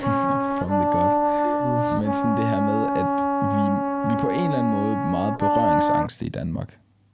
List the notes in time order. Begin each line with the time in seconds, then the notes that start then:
0.00 C#4
0.67 D4
2.02 C#4
5.39 D4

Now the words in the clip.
from the God. Mm. Men sådan det her med, at vi, vi på en eller anden måde meget berøringsangst i Danmark.